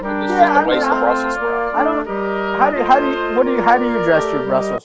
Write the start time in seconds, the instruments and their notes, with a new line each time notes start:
0.00 bassoon G3, clarinet D4, oboe G4, flute A#4
0.68 bassoon A3, clarinet C4, oboe F4, flute C5
1.35 bassoon A#3, clarinet A#3, flute D5
1.71 bassoon A3, clarinet D4
2.04 bassoon G3, clarinet G4, oboe A#4, flute D#5
2.71 bassoon A3, clarinet F4, oboe C5
3.41 bassoon A#3, oboe A#4, flute D5
4.09 bassoon A3, clarinet G4
4.43 bassoon G3, flute D#5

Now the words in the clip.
Like this is Yeah, just a I mean, waste I- of Brussels sprouts. i don't how do you how do you what do you how do you dress your brussels